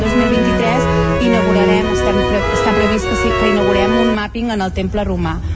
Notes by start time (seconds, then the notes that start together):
0.00 G#3 B3 B4 E5
0.32 F#3 D#5
0.59 E3 G#4 C#5
1.21 F#3 F#4 A#4
1.80 B3 B4 D#5
2.38 A#3 G#4 E5
2.70 G#3
2.96 A#3 F#4 F#5
3.03 C#5
3.29 E5
3.56 B3 B4 D#5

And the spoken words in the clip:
2023 inaugurarem, estem pre està previst que, sí, que inaugurem un mapping en el temple romà,